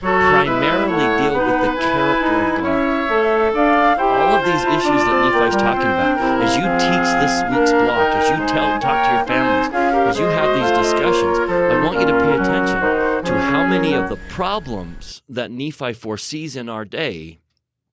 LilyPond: <<
  \new Staff \with { instrumentName = "flute" } { \time 4/4 \tempo 4 = 136 cis''4 e''4 fis''2 | gis''2 e''2 | f''4 g''4 a''2 | g''2~ g''8 f''4.~ |
f''2 g''4 gis''4 | g''4 gis''4 f''4 dis''4 | f''8 dis''8 cis''4 c''4 ais'4~ | ais'4 c''4 cis''4 ais'4 | }
  \new Staff \with { instrumentName = "oboe" } { \time 4/4 a'4 b'4 cis''4 b'4~ | b'2 cis''2 | d''4 c''2 d''4~ | d''8 ais'8 c''4 ais'4 gis'4~ |
gis'4 ais'2 c''4 | cis''4 c''4 gis'8 ais'8 c''4~ | c''4. ais'8 a'4 f'4 | fis'2 gis'4. fis'8 | }
  \new Staff \with { instrumentName = "clarinet" } { \time 4/4 fis'4 e'2 dis'4 | e'2. a'4~ | a'4 g'4 f'2~ | f'4. d'8 e'4 c'4~ |
c'4 d'4 dis'2 | ais'4 dis'4 f'8 g'8 gis'8 fis'8 | f'2~ f'8 dis'8 cis'4~ | cis'4 dis'4 cis'2 | }
  \new Staff \with { instrumentName = "bassoon" } { \time 4/4 fis4 gis4 a4 b4 | e'4 dis'4 cis'4 a4 | d'4 e'4 f'8 e'8 d'8 c'8 | ais8 g8 c'4 c4 f4~ |
f4 ais4 dis4 gis4 | ais4 c'4 cis'4 gis4 | a4 ais4 f4 ais,4 | fis4 dis4 f8 cis8 fis4 | }
>>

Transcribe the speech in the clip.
primarily deal with the character of God. All of these issues that Nephi's talking about, as you teach this week's block, as you tell, talk to your families, as you have these discussions, I want you to pay attention to how many of the problems that Nephi foresees in our day